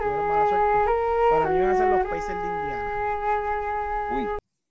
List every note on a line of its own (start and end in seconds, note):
0.00 0.86 G#4
0.86 1.44 A#4
1.44 2.02 F#4
2.03 4.39 G#4